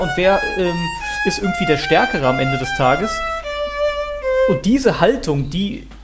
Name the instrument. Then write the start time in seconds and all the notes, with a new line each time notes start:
violin
0.00 F#5
0.22 G#5
0.64 A#5
1.00 G#5
1.43 F5
1.81 G5
2.22 F5
2.63 G5
2.82 F5
3.02 E5
3.43 D5
4.22 C5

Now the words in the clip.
und wer ähm, ist irgendwie der Stärkere am Ende des Tages. Und diese Haltung, die,